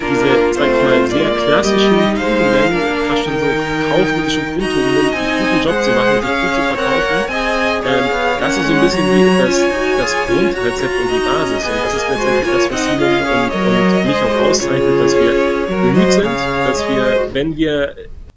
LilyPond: <<
  \new Staff \with { instrumentName = "violin" } { \time 4/4 \tempo 4 = 111 ais'4 c''4 d''4 dis''4 | f''2 g''2~ | g''8 ais''4 gis''4 fis''4 f''8~ | f''8 fis''4 gis''4 f''4 fis''8~ |
fis''8 ais''4 gis''2 ais''8~ | ais''4. gis''2 fis''8 | f''4 dis''2 cis''4~ | cis''4. dis''8 f''4 dis''4 | }
  \new Staff \with { instrumentName = "violin" } { \time 4/4 f'2. g'4 | c''4 ais'2.~ | ais'8 dis''2 c''4 cis''8~ | cis''4. dis''4 cis''4.~ |
cis''1~ | cis''8 dis''2 c''8 cis''8 dis''8~ | dis''8 cis''4. c''4 gis'4~ | gis'4 ais'8 c''8 cis''4. c''8 | }
  \new Staff \with { instrumentName = "viola" } { \time 4/4 d'4 c'4 ais4. dis'8~ | dis'4 d'4 dis'2~ | dis'8 fis'4 dis'4 gis'4.~ | gis'8 ais'4 gis'2 cis'8~ |
cis'8 fis'4 f'8 fis'8 gis'8 f'8 fis'8~ | fis'4. gis'4 fis'8 f'8 dis'8 | f'8 gis'8 ais'4 gis'8 fis'8 f'4~ | f'4 fis'4 gis'4.~ gis'16 fis'16 | }
  \new Staff \with { instrumentName = "cello" } { \time 4/4 ais4 a4 gis8 ais8 g4 | gis4 ais4 dis2~ | dis8 dis'4 c'4 gis4 cis'8~ | cis'8 c'8 ais8 c'4 cis'8 b8 ais8 |
gis8 fis4 cis'8 dis'8 f'8 cis'8 fis'8 | f'8 dis'8 cis'8 b8 ais8 gis8 ais8 c'8 | cis'4 fis4 gis4 cis4 | cis'4 fis4 cis4 gis4 | }
>>